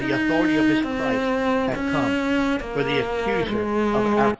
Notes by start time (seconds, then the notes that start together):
0.00 D#4
0.83 C4
1.74 C#4
2.60 A#3
3.49 G#3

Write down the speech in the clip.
the authority of his Christ have come. For the accuser of our